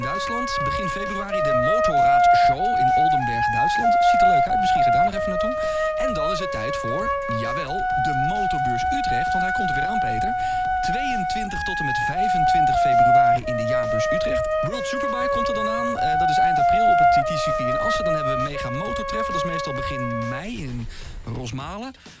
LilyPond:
\new Staff \with { instrumentName = "flute" } { \time 4/4 \tempo 4 = 94 cis''2 dis''4 f''4 | fis''4 gis''4 f''4 fis''8 f''8 | dis''2 cis''2 | fis''1~ |
fis''2 gis''4 fis''4 | f''4 dis''2 cis''4~ | cis''4 fis''4 f''4 dis''4~ | dis''4 cis''2. | }